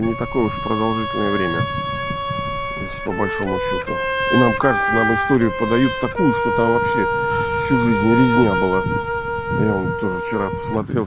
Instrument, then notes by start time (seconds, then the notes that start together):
oboe
0.01 C#5
3.09 A4
3.45 B4
3.86 C5
4.60 G4
5.39 C5
6.15 A#4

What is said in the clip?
не такое уж продолжительное время. Если по большому счету. И нам кажется, нам историю подают такую, что там вообще всю жизнь резня была. Я он тоже вчера посмотрел,